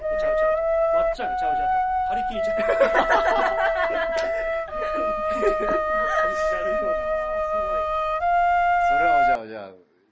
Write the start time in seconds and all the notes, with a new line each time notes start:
0.00 D#5
0.55 E5
1.16 F#5
2.33 E5
4.67 D#5
8.20 F5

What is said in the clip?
ではいちゃうちゃうと。まっちゃんがちゃうちゃうと。張り切りちゃう。なるような。ああすごいそれをじゃあ、じゃあ、